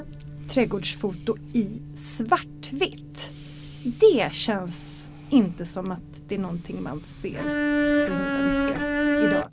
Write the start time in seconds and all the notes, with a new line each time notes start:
0.00 D3
7.42 D4
8.08 C#4
8.76 D4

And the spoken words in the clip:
trädgårdsfoto i svartvitt? Det känns inte som att det är någonting man ser så himla mycket idag.